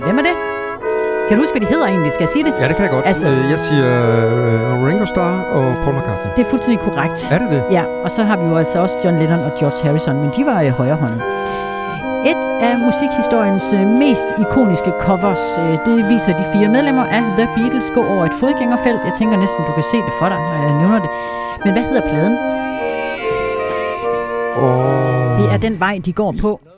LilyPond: <<
  \new Staff \with { instrumentName = "trumpet" } { \time 4/4 \tempo 4 = 75 cis''4 b'4 e''4 fis''4 | gis''4 fis''2 gis''4~ | gis''4 fis''2.~ | fis''2 g''2~ |
g''2 f''2 | g''2. a''4 | ais''2. g''4~ | g''4 f''8 dis''8 d''4 dis''4 | }
  \new Staff \with { instrumentName = "horn" } { \time 4/4 gis'4 fis'4 b'4 a'4 | gis'4 cis''4 b'2~ | b'1~ | b'2. c''4 |
d''4 g'4 c''4 ais'4~ | ais'2. c''4 | d''2. ais'4 | dis''8 cis''8 c''4 ais'2 | }
  \new Staff \with { instrumentName = "trombone" } { \time 4/4 e'4 dis'4 e'4 dis'4 | e'2 dis'4 e'4~ | e'4 dis'2.~ | dis'2 f'4 dis'4 |
d'4 dis'2 d'4 | dis'4. f'8 g'8 f'8 dis'4 | f'2. dis'4~ | dis'4 f'2 fis'4 | }
  \new Staff \with { instrumentName = "tuba" } { \time 4/4 cis'4 a4 gis4 fis4 | e4 a4 b4 e8 fis8 | gis8 e8 b2.~ | b2 g4 c'4~ |
c'8 b8 c'8 ais8 gis4 ais4 | dis2 dis'8 d'8 c'4 | ais2. dis'8 d'8 | c'8 ais8 a4 ais4 dis4 | }
>>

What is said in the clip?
Hvem er det? Kan du huske, hvad de hedder egentlig? Skal jeg sige det? Ja, det kan jeg godt. Altså- Altså, jeg siger øh, Ringo Starr og Paul McCartney. Det er fuldstændig korrekt. Er det det? Ja, og så har vi jo altså også John Lennon og George Harrison, men de var øh, højrehåndede. Et af musikhistoriens øh, mest ikoniske covers, øh, det viser de fire medlemmer af The Beatles gå over et fodgængerfelt. Jeg tænker næsten, du kan se det for dig, når jeg nævner det. Men hvad hedder pladen? Oh. Det er den vej, de går på.